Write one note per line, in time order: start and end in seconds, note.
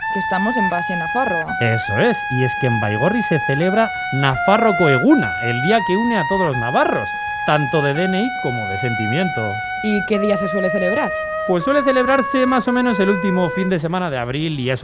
0.00 0.71 A5
0.71 1.43 G#5
1.47 1.83 F#5
1.83 3.60 G#5
3.60 4.33 F#5
4.33 5.05 F5
5.09 5.76 F#5
5.76 6.49 A#5
6.51 7.94 G#5
7.94 10.11 F#5
10.12 11.57 D#5
11.59 12.65 C#5
12.65 13.74 B4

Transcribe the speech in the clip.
que estamos en base a Nafarroa. Eso es, y es que en Baigorri se celebra Nafarro Coeguna, el día que une a todos los navarros, tanto de DNI como de sentimiento. ¿Y qué día se suele celebrar? Pues suele celebrarse más o menos el último fin de semana de abril y es